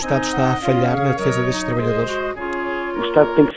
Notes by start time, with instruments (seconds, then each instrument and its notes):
0.00 bassoon C4, clarinet D#4, oboe D#5, flute G#5
0.30 flute F#5
0.61 bassoon C#4, clarinet F4, flute F5
0.87 clarinet G#4, oboe C#5
1.16 bassoon F#3, clarinet A#4, flute D#5
1.49 clarinet D#4
1.77 bassoon G#3, clarinet G#4, oboe C5
2.05 clarinet F#4
2.34 bassoon C#3, clarinet F4, oboe G#4, flute C#5
2.94 bassoon A#3, oboe A#4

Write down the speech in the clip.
Estado está a falhar na defesa destes trabalhadores? O Estado tem que